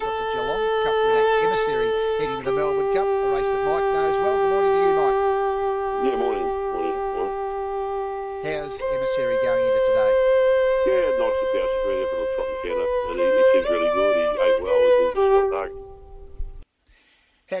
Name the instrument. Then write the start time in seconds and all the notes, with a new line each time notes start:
violin
0.00 A4
2.44 G4
8.79 C5
12.67 B4
13.16 C5
13.64 D5
14.36 C5
14.67 B4
15.14 G4